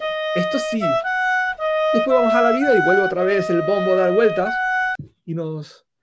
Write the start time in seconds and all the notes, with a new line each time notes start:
0.00 D#5
0.79 E5
1.03 F#5
1.57 D#5
2.08 E5
2.60 F#5
3.15 D#5
4.43 F#5